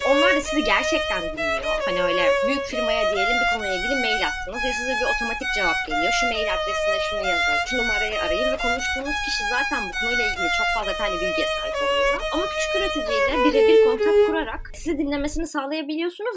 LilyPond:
\new Staff \with { instrumentName = "violin" } { \time 4/4 \tempo 4 = 133 cis''4 dis''2 e''8 dis''8 | cis''2 dis''4 f''4 | fis''2 gis''2 | fis''4 f''4 dis''2 |
f''4 fis''4 dis''4 f''8 fis''8 | gis''2 fis''4 f''4 | dis''2 cis''4 dis''4~ | dis''4 cis''8 b'8 a'4 gis'4 | }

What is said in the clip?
Onlar da sizi gerçekten dinliyor. Hani öyle büyük firmaya diyelim bir konuyla ilgili mail attınız ya size bir otomatik cevap geliyor. Şu mail adresine şunu yazın, şu numarayı arayın ve konuştuğunuz kişi zaten bu konuyla ilgili çok fazla detaylı bilgiye sahip olmuyor. Ama küçük üreticiyle birebir kontak kurarak sizi dinlemesini sağlayabiliyorsunuz.